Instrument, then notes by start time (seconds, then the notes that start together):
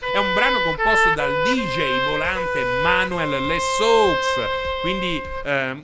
oboe
0.02 B4
0.78 A4
1.18 B4
1.56 C5
2.34 B4
3.10 C5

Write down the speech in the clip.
è un brano composto dal DJ volante Manuel Lessaux. Quindi ehm,